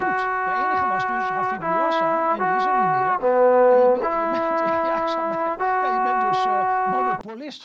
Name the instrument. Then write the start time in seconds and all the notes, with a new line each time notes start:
trombone
0.00 F#4
1.60 E4
2.39 F#4
3.20 B3
4.02 E4
5.59 F#4